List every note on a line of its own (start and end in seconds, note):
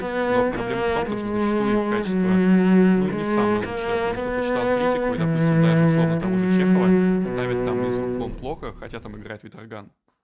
0.00 0.52 B3
0.56 1.05 A#3
1.05 2.05 G#3
2.05 3.08 F#3
3.10 3.62 G#3
3.64 4.15 A#3
4.15 5.17 B3
5.17 6.20 E3
6.22 7.25 F#3
7.25 8.28 B2